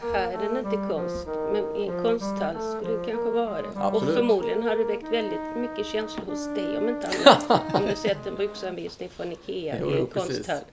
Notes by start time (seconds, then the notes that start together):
0.00 A#3
0.32 A3
0.62 G3
0.94 F3
1.24 D#3
1.86 F3
2.19 G3
2.53 A3
2.82 F3
3.11 A#3
3.45 G#3
3.73 G3
4.39 A#3
5.00 D#4
6.26 D4
7.51 D#4
8.12 G#3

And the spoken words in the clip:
Här är den inte konst, men i en konsthall skulle den kanske vara det. Absolut. Och förmodligen har det väckt väldigt mycket känslor hos dig om inte annat. om du sett en bruksanvisning från IKEA Jo, i en jo, konsthall.